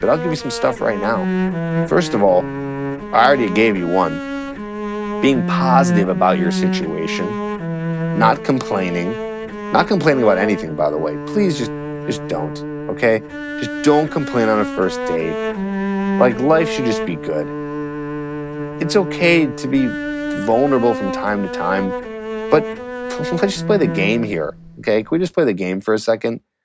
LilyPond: \new Staff \with { instrumentName = "cello" } { \time 4/4 \tempo 4 = 79 b8 ais8 gis8 fis8 e8 dis8 cis4 | gis4 cis'4 gis4 f4 | fis4 gis4 e4 a4~ | a8 gis8 a4 d2~ |
d4. d'4 cis'4 b8 | a8 g4 a4 d4.~ | d2 d'4 c'4 | b4 a4 b4 e4 | }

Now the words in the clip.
But I'll give you some stuff right now. First of all, I already gave you one being positive about your situation, not complaining, not complaining about anything, by the way. Please just, just don't, okay? Just don't complain on a first date. Like life should just be good. It's okay to be vulnerable from time to time, but let's just play the game here, okay? Can we just play the game for a second?